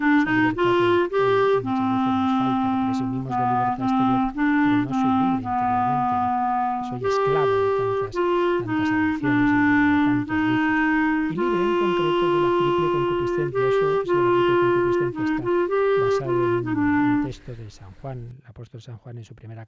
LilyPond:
\new Staff \with { instrumentName = "clarinet" } { \time 4/4 \tempo 4 = 111 d'8 dis'8 f'4 g'4 c'4~ | c'2 b4 c'4 | d'4 c'4 b2~ | b4 g'2 f'4 |
dis'4 d'2 dis'4~ | dis'4 f'2.~ | f'4 g'4 f'2 | dis'8 f'8 g'4 f'8. dis'16 d'4 | }